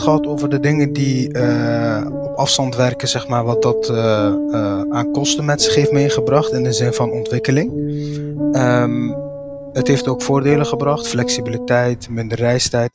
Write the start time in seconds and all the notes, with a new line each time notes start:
0.00 D4
0.68 D3
1.39 D4
2.10 C#4
3.49 A3
4.16 D4
5.59 A3
7.69 D3
8.36 D4
9.06 C#4
9.76 B3
10.48 A#3
11.17 B3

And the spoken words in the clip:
gehad over de dingen die uh, op afstand werken, zeg maar, wat dat uh, uh, aan kosten met zich heeft meegebracht in de zin van ontwikkeling. Um, het heeft ook voordelen gebracht, flexibiliteit, minder reistijd,